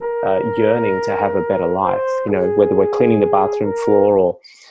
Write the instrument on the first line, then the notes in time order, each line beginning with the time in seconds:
horn
0.01 A#4
1.83 C5
2.28 G#4
3.63 A#4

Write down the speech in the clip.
uh, yearning to have a better life. You know, whether we're cleaning the bathroom floor or,